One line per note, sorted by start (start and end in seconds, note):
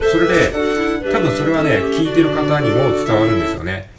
0.00 0.48 A3
0.00 0.22 A4
0.00 0.23 C5
0.00 0.51 E5
0.23 0.51 G4
0.23 0.49 B4
0.51 1.03 D4
0.51 0.76 F#4
0.51 1.00 A4
0.51 1.02 F#5
0.76 1.01 E4
1.00 1.54 G3
1.00 1.52 D4
1.00 1.51 B4
1.00 2.04 E5
1.54 2.05 A3
1.54 2.05 C#4
1.54 1.80 A4
1.80 2.02 G4
2.02 2.55 D3
2.02 2.56 D4
2.02 2.53 F#4
2.02 3.05 D5
2.55 3.06 D4
2.55 3.06 F#4
2.55 3.58 A4
3.05 3.58 C#4
3.05 3.57 E4
3.05 3.57 E5